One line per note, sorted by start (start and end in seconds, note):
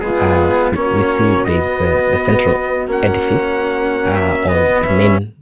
0.00 0.72 G#3
0.00 0.73 B3
0.00 0.73 F4
0.00 0.71 G#4
0.73 1.47 A#3
0.73 1.47 C#4
0.73 5.19 F#4
0.73 1.44 C#5
1.44 2.87 B3
1.44 2.87 D#5
2.87 4.48 A#3
2.87 4.48 C#4
2.87 4.14 F#5
4.14 4.48 E5
4.48 4.83 B3
4.48 5.19 B3
4.48 4.82 D#5
4.82 5.19 C#4
4.82 5.18 E5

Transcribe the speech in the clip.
uh, we, see there's uh, the central edifice uh, or the main